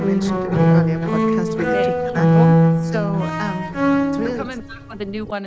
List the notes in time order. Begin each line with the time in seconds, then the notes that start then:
0.00 G3
0.27 F#3
0.54 E3
1.06 A3
1.62 B3
2.15 E3
3.19 D#4
3.73 C#4